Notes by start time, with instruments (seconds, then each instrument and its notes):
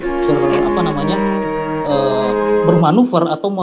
0.00 cello A#3, saxophone C#4, viola F4, flute C#5
0.49 cello G#3
0.95 cello G3, saxophone D#4, viola A#4
1.43 cello D#3
1.89 cello G#3, viola G#4, flute C5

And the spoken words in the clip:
ber apa namanya Eh, bermanuver atau